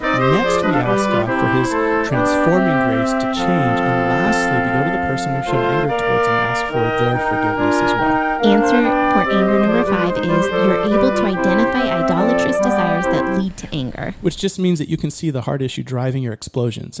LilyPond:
<<
  \new Staff \with { instrumentName = "flute" } { \time 4/4 \tempo 4 = 143 dis''4 d''8 dis''16 f''16 d''4 c''4~ | c''4 d''4 e''2 | f''1~ | f''1 |
g''2 gis''4 g''4 | f''4 g''4 dis''4 d''4 | c''4 d''2 c''4 | e''4 d''2 c''4 | }
  \new Staff \with { instrumentName = "oboe" } { \time 4/4 d''8 c''4 b'16 a'16 b'4 g'4 | a'4 g'2. | a'1~ | a'4 c''4 d''2 |
dis''4 ais'2.~ | ais'8 c''8 d''4. c''4 b'8 | c''2 b'4 g'4~ | g'4 a'4 g'2 | }
  \new Staff \with { instrumentName = "clarinet" } { \time 4/4 dis'8 g'8 gis'8 d'8 g'8 f'8 e'4~ | e'4 d'4 c'2~ | c'1~ | c'4 f'4 ais'2~ |
ais'4 dis'4 f'4 dis'4 | d'2 g'4 gis'8 g'16 f'16 | dis'8 f'16 g'16 a'4 g'8 f'8 e'4 | c'2 b4 e'4 | }
  \new Staff \with { instrumentName = "bassoon" } { \time 4/4 c'4 f4 g4 c4 | a4 b4 c'2 | f1~ | f4 a4 ais2 |
dis4 dis'4 d'4 dis'4 | ais4 b4 c'4 f8 g8 | gis8 g8 f4 g4 c4 | c'4 f4 g4 c4 | }
>>